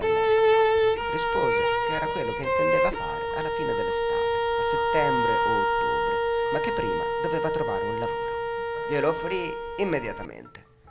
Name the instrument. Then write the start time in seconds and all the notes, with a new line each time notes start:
violin
0.01 A4
0.96 A#4
2.43 C5
2.94 A#4